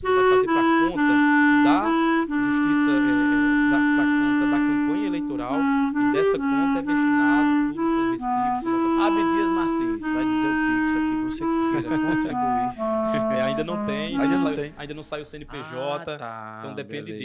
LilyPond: \new Staff \with { instrumentName = "clarinet" } { \time 4/4 \tempo 4 = 132 fis'4 e'4 d'2 | e'4 d'2.~ | d'1 | cis'4 d'8 g'8 cis'4 d'4~ |
d'4 e'4 b4 e'4~ | e'2 dis'2~ | dis'4 e'4 dis'4 b4 | a2 gis4 cis'4 | }